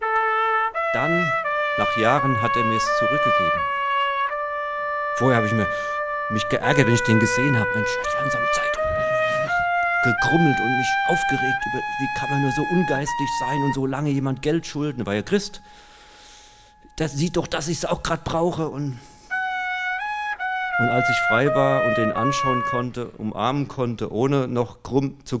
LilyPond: \new Staff \with { instrumentName = "trumpet" } { \time 4/4 \tempo 4 = 84 a'4 e''4 d''4 cis''4 | d''4 cis''4 d''2~ | d''4~ d''16 b'2 d''8.~ | d''16 dis''4 f''4 g''4.~ g''16~ |
g''16 gis''2 ais''4 gis''8.~ | gis''1~ | gis''2. fis''4 | gis''8 fis''8 f''4 dis''4 cis''4 | }